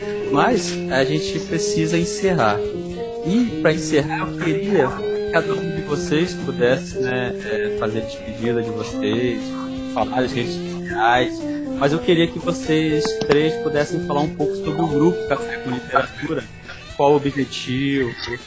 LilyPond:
\new Staff \with { instrumentName = "tuba" } { \time 4/4 \tempo 4 = 121 gis8 g8 f4 g4 gis4~ | gis8 g8 gis8 f8 ais4 dis4~ | dis4 g4 gis4 g4 | f2 g4 gis4 |
cis'4 ais4 c'2~ | c'4 f4 f'8 e'8 d'8 c'8 | b4 c'8 ais8 a4 ais4 | f4 g4 a4 ais4 | }